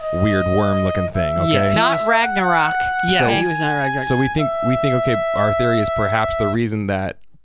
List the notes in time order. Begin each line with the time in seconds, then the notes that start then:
0.00 D#5
1.13 E5
2.20 F#5
3.29 G#5
4.38 E5